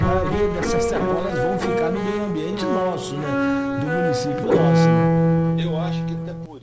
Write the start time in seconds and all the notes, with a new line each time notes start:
0.00 F#3
0.30 G#3
0.64 A#3
0.99 F#3
1.29 B3
1.64 A#3
1.94 G#3
2.58 F#3
3.23 C#4
3.86 B3
4.53 E3